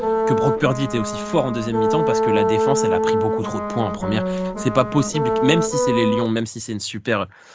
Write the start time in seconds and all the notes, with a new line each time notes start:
0.00 A3
0.62 G#3
1.71 A3
3.41 G#3
4.00 F#3
4.53 G#3
5.12 A3
5.69 B3